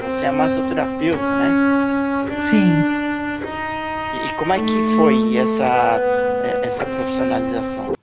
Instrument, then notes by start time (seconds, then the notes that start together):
double bass
0.00 C4
1.15 C#4
2.28 D4
3.43 D#4
4.56 A3
5.68 B3
6.82 C4